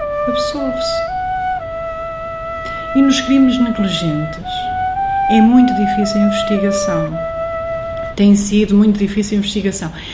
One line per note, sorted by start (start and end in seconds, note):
0.00 0.54 D5
0.56 1.07 E5
1.07 1.59 F#5
1.59 4.40 E5
4.41 4.94 F#5
4.94 5.48 G5
5.49 6.02 F#5
6.02 6.55 E5
6.55 7.09 D5
7.10 8.17 E5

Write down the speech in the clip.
absolve-se. E nos crimes negligentes, é muito difícil a investigação. Tem sido muito difícil a investigação.